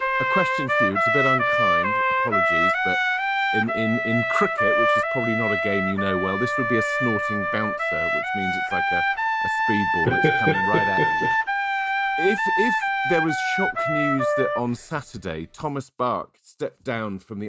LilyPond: \new Staff \with { instrumentName = "trumpet" } { \time 4/4 \tempo 4 = 131 c''4. d''8 e''4 d''4 | c''4 e''4 fis''4 g''4 | e''2 d''4 e''4~ | e''4 d''2.~ |
d''4 e''4 fis''4 g''4 | a''2 g''4 a''4~ | a''4 g''2 a''4 | g''4 fis''4 e''4 d''4 | }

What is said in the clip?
a question for you. It's a bit unkind. Apologies, but in, in, in cricket, which is probably not a game you know well, this would be a snorting bouncer, which means it's like a, a speedball. It's coming right at you. If if there was shock news that on Saturday Thomas Bach stepped down from the